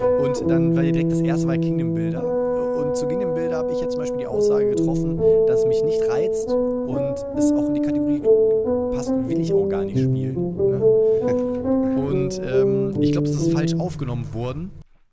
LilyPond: \new Staff \with { instrumentName = "tuba" } { \time 4/4 \tempo 4 = 139 b4 e2.~ | e4 b2.~ | b2 gis4 e4 | a2. b4 |
cis'4 d'2 a4 | b4 c'8 e8 g4 c4 | f8 g8 a4 b4 c'4 | fis4 g4 d4 e4 | }